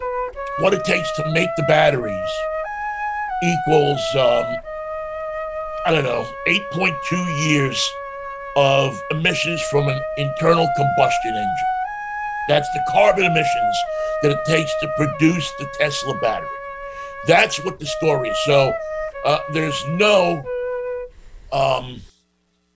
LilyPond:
\new Staff \with { instrumentName = "flute" } { \time 4/4 \tempo 4 = 91 b'8 cis''8 dis''4 e''4 dis''4 | gis''4 fis''4 e''4 dis''4~ | dis''4 cis''2.~ | cis''2 dis''2 |
f''4 fis''4 gis''4 fis''4 | f''4 dis''2 cis''4~ | cis''2. dis''4 | e''8 dis''8 cis''2 b'4 | }